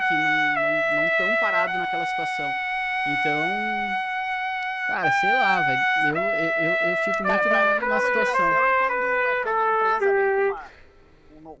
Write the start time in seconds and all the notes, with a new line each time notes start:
0.00 F#5
0.56 E5
1.67 F#5
5.02 G5
5.56 F#5
6.14 E5
7.23 D5
7.81 B4
8.34 C5
8.89 B4
9.45 A4
10.01 G4